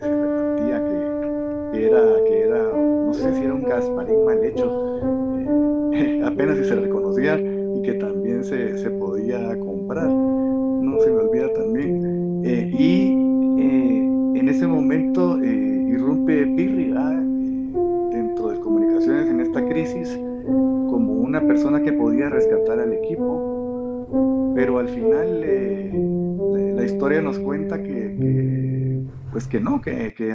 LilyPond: \new Staff \with { instrumentName = "tuba" } { \time 4/4 \tempo 4 = 66 d'2 a4 d'8 c'8 | b8 a8 b8 c'8 d'4 g4~ | g2. c'4 | a4 f4 c'2~ |
c'2.~ c'8 f'8~ | f'8 e'4 b4 c'4 d'8~ | d'8 a4 b4 c'8 b8 a8 | g8 f8 g2 c4 | }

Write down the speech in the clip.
se repartía, que, era, que era, no sé si era un Gasparín mal hecho, eh, apenas si se reconocía y que también se, podía comprar. No se me olvida también. Eh, y en ese momento irrumpe Pirri dentro de comunicaciones en esta crisis como una persona que podía rescatar al equipo, pero al final la, historia nos cuenta que, pues que no, que,